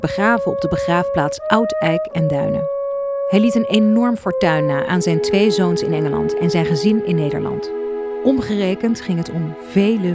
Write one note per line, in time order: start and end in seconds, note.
0.00 1.39 C#5
1.39 2.09 D#5
2.10 4.22 C#5
4.23 4.92 C5
4.92 8.80 G#4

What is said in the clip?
begraven op de begraafplaats Oud-Eik en Duinen. Hij liet een enorm fortuin na aan zijn twee zoons in Engeland en zijn gezin in Nederland. Omgerekend ging het om vele